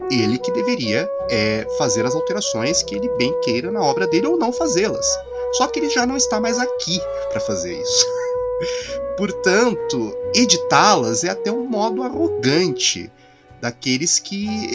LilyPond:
\new Staff \with { instrumentName = "horn" } { \time 4/4 \tempo 4 = 149 fis'4 b'4 cis''2 | b'2 cis''4 b'4~ | b'4 ais'2 b'4 | cis''4 b'4 ais'4 b'4~ |
b'4 cis''2 b'4~ | b'2 cis''4 b'4 | ais'4 b'2. | ais'4 fis'4 gis'4 fis'4 | }